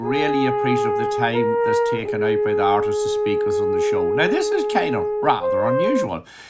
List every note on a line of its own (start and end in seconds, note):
0.02 1.33 G#4
1.33 2.00 A#4
2.03 5.40 G#4
5.40 6.07 C5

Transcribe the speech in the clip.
really appreciative of the time that's taken out by the artists to speak us on the show. Now, this is kind of rather unusual.